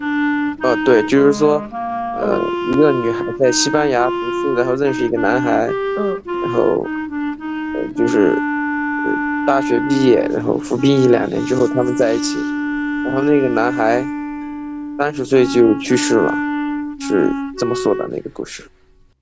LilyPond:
\new Staff \with { instrumentName = "clarinet" } { \time 4/4 \tempo 4 = 106 d'4 dis'4 gis4 ais4 | f'2 dis'4 f'4~ | f'8 dis'8 d'4 g'4 f'4 | dis'8 d'8 dis'4 d'2~ |
d'2. cis'4 | d'1~ | d'2. cis'4 | d'2 cis'4 fis'4 | }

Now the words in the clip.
呃，对，就是说，呃，嗯一个女孩在西班牙读书，然后认识一个男孩，嗯然后，呃，就是，呃，大学毕业，然后服兵役两年之后，他们在一起，然后那个男孩三十岁就去世了，是这么说的那个故事，